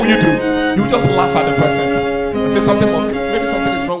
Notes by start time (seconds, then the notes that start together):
0.00 G#3 D#4 C5 G#5
0.40 F#5
0.77 C#3 C#4 G#4 F5
1.54 C#4
2.32 G#3 C4 D#5
3.12 C#4 F5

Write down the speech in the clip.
will you do? You just laugh at the person and say something must, maybe something is wrong